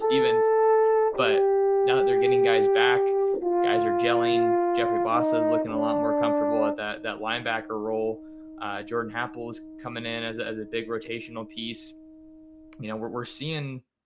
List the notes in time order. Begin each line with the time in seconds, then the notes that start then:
0.00 A4
1.14 G4
3.41 F4
5.09 D#4
5.67 D4
6.79 D#4